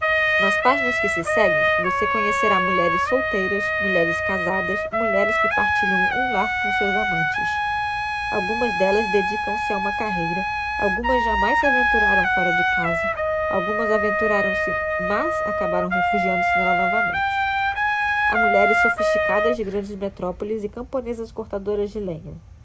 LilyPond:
\new Staff \with { instrumentName = "trumpet" } { \time 4/4 \tempo 4 = 98 dis''4 e''4 dis''4 cis''4~ | cis''4 dis''2. | e''4 gis''4 fis''2 | gis''1~ |
gis''2 ais''4 gis''4 | fis''4 e''8 dis''2~ dis''8~ | dis''2 f''2 | g''4 gis''4 f''4 dis''4 | }